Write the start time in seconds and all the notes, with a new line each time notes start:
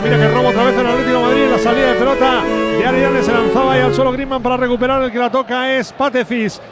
0.00 D3 F#4 A4 D5
0.43 G3 G4 B4
0.83 G#3 E4 E5
1.22 A3 A4 C#5
1.64 F#3 F#4 D5
2.01 G#3 E4 B4
2.44 A3 C#5
2.67 A4
2.84 F3 C#4 G#4 B4
3.26 F#3 A4
3.46 F#4
3.68 C#3 G#4
3.85 F4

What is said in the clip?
Mira que robo otra vez el Atlético de Madrid la salida de pelota de Aridane. Se lanzaba ahí al suelo Griezmann para recuperar. El que la toca es Patecis.